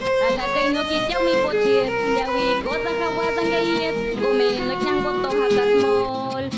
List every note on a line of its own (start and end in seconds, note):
0.00 0.38 C5
0.39 0.73 C#5
0.73 1.11 D#5
1.12 1.49 C5
1.51 1.86 G#4
1.86 2.24 A#4
2.25 2.63 B4
2.65 4.17 A#4
4.18 4.56 G#4
4.57 5.29 F#4
5.29 6.05 G#4